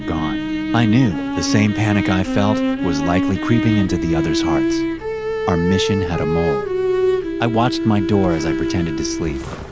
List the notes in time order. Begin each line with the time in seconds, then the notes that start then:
0.00 D#4
1.10 C#4
1.68 D#4
2.24 C4
2.77 C#4
3.34 D#4
3.87 E4
5.00 A4
6.12 G#4
6.66 F#4
7.22 E4